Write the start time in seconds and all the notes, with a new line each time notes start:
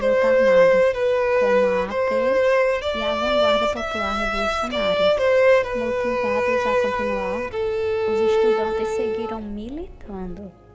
0.00 C5
0.93 B4
1.90 C5
2.81 D5
3.75 E5
4.71 D5
5.17 C5
5.63 B4
7.51 A4